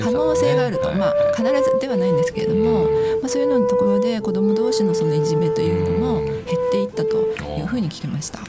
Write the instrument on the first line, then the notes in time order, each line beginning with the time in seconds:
horn
0.00 B4
0.71 C5
0.95 D5
1.39 C5
1.86 B4
2.33 A4
3.24 B4
4.20 A4
6.45 B4
6.93 A4